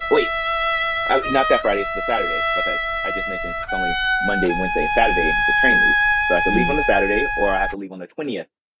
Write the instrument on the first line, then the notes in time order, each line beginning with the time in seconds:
oboe
0.00 E5
1.22 D#5
1.63 E5
3.67 F#5
4.48 G#5